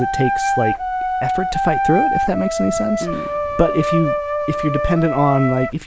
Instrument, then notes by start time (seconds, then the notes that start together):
flute
0.00 G5
0.77 F#5
1.53 G5
2.31 E5
3.06 D5
4.95 E5